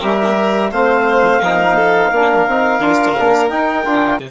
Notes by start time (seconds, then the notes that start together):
0.00 G3 G4 A#4 E5
0.71 A3 C4 C5 F5
1.41 F3 D#4 A#4
1.75 A4
2.10 A#3 D4 A#4
2.47 C4 D#4
2.79 D4 F4
3.18 A#3 D4
3.49 D#4 G5
3.85 D4 F4